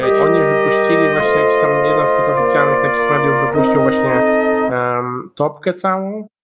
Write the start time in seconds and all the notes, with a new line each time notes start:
0.00 G3 G4 A#4 D#5
1.18 A3 F4 C5
2.35 A#3 D5
2.95 A#4
3.53 C4 D#4 D#5
4.11 A4